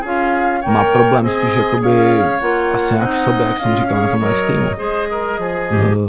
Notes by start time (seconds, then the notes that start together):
0.00 C#4 F4 G#4 F5
0.60 A#3 A#4 C#5 G5
1.20 C4 G#4 D#5 G#5
1.80 C#4 C#5 F5
2.40 A#3 F4 F#5
2.97 C4 D#4 D#5
3.58 C#4 F4 F5
3.87 G#4 C#5
4.19 F#3 A#4 D#5
4.76 G#3 G#4 C5
5.11 A#4
5.38 F3 G#4
5.69 G4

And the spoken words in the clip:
má problém spíš jakoby asi nějak v sobě, jak jsem říkal na tom live streamu. Mm-hmm.